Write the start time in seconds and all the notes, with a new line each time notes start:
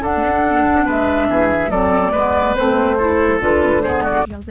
0.00 D4 A4 F#5
0.85 G#3 B4 E5
1.29 E3 G#4
1.69 F#3 C4 A4 D5
2.11 G#3 B3 B4
2.55 A3 C4 C5
2.97 E4 A4
3.39 D3 F4 B4
3.81 B3 G#4 C5
4.03 F#4 D5